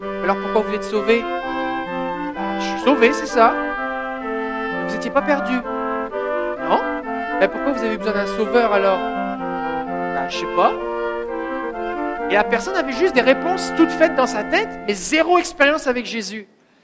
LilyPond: <<
  \new Staff \with { instrumentName = "flute" } { \time 4/4 \tempo 4 = 128 d''2 e''8 f''8 g''4 | a''4 g''4 c''4 d''4 | e''2 d''2 | c''4 d''4 e''4 f''4 |
e''4 d''4 e''4 f''4 | g''4 f''4 c''4 d''4 | c''4 f''2 e''4 | f''1 | }
  \new Staff \with { instrumentName = "oboe" } { \time 4/4 b'2 c''2~ | c''4 b'4 a'4 g'4~ | g'4 a'2 g'8 f'8 | e'4 d'4 g'4 a'4 |
g'8 a'8 b'4 c''2 | ais'4 a'4 c''4 ais'4 | g'4 c''8 a'8 g'8 ais'4 a'16 g'16 | a'1 | }
  \new Staff \with { instrumentName = "clarinet" } { \time 4/4 g'2~ g'8 f'8 e'4 | c'8 d'8 e'2 d'4 | c'2. b4 | c'4 g'8 f'8 e'8 d'8 c'8 d'8 |
e'8 f'8 g'2 c'4~ | c'2 f'2 | e'4 f'4 d'8 g8 c'4~ | c'1 | }
  \new Staff \with { instrumentName = "bassoon" } { \time 4/4 g2 c'4 c4 | f4 g4 a4 b4 | c'4 a4 f4 g4 | a4 b4 c'8 b8 a8 b8 |
c'4 g4 c'8 ais8 a8 g8 | f8 e8 f4 a4 ais4~ | ais8 c'16 ais16 a8 d'8 ais4 c'8 c8 | f1 | }
>>